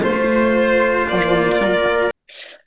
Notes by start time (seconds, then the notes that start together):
0.00 A3 F4 C5
1.08 A#3 D5
1.61 A#4